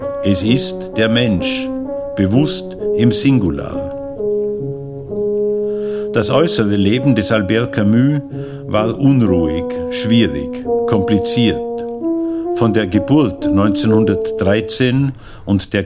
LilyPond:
\new Staff \with { instrumentName = "tuba" } { \time 4/4 \tempo 4 = 130 cis'4 fis4 cis'4 c'4 | cis'4 fis4 gis4 cis4 | cis'4 gis4 cis4 gis4~ | gis2. cis'4~ |
cis'2 cis4 fis4 | b2. ais4~ | ais2 e'4 f'4 | cis'4 d'4 a2 | }